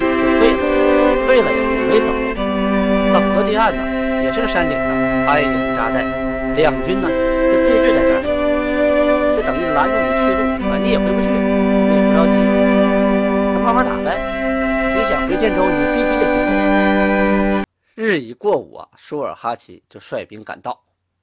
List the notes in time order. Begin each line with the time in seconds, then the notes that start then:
0.00 C4 E4 G4 C5
0.60 B3 D4
1.16 A3 C4
1.77 F#4
2.34 G3 B3 G4 D5
3.52 C4 E5
4.71 C3
7.02 C4 E4 C5
8.20 B3 D4 D5
9.39 C4 E5
10.58 G3 B3 D5
14.10 C4 E5
15.29 B3 D4 G5
16.45 G3 B4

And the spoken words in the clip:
就退了，退了呀也没走到河对岸呢，也是个山顶上安营扎寨，两军呢就对峙在这儿了。这等于拦住你去路，反正你也回不去。哎，我们也不着急，咱慢慢打呗。你想回建州，你必须得经过我这儿。日已过午啊，舒尔哈齐就率兵赶到。